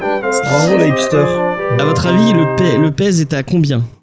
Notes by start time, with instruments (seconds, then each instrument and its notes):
0.00 tuba G3, trombone D4, horn B4, trumpet G5
0.21 tuba A3, trombone C4, horn C5, trumpet F5
0.45 tuba B3, trombone D4, horn D5
0.67 tuba C4, trombone D#4, trumpet D#5
0.89 trombone G4, horn C5
1.11 tuba F3, trombone G#4, trumpet D5
1.35 trombone D4
1.56 tuba G3, trombone G4, horn B4
1.81 trombone F4
2.02 tuba C3, trombone D#4, horn G4, trumpet C5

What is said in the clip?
Mm, c'est Bravo, la hipster. À votre avis le, pe- le pèse est à combien